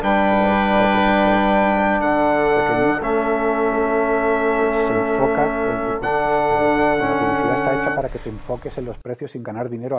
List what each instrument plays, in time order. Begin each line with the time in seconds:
0.00 bassoon G3, trombone D4, oboe B4, trumpet G5
2.00 bassoon D3, oboe A4, trumpet F#5
3.01 bassoon A3, trombone C#4, trumpet E5
6.00 bassoon D3, trombone D4, trumpet F#5
6.98 trombone C#4